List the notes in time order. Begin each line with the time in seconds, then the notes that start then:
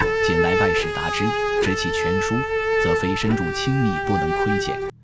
0.00 A4
0.81 G#4
1.64 A4
3.31 G4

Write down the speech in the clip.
仅来外士答之，知其全书，则非深入清密不能窥见。